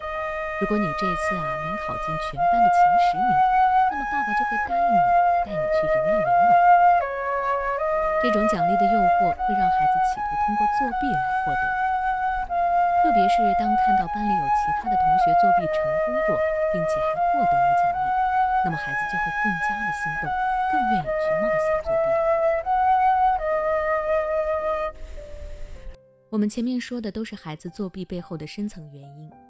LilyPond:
\new Staff \with { instrumentName = "flute" } { \time 4/4 \tempo 4 = 77 dis''2. f''4 | fis''4 gis''4 f''4 dis''4 | f''4 cis''4 dis''4 f''4 | fis''4 gis''4 fis''2 |
f''4. fis''8 gis''4 fis''8 f''8 | dis''2 f''4 fis''4 | gis''2 fis''4 dis''4 | e''4 fis''4 dis''2 | }